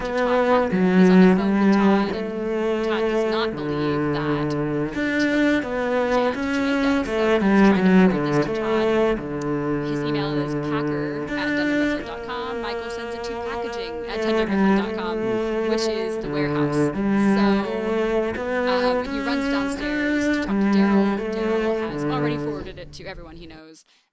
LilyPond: \new Staff \with { instrumentName = "cello" } { \time 4/4 \tempo 4 = 85 b4 fis4 g4 a4~ | a4 d2 d'4 | b4 cis'4 a8 g8 fis8 d8 | a4 d2. |
d'4 ais2. | a8 g8 a2 d4 | g4 a4 b4 cis'4 | d'4 g4 a4 d4 | }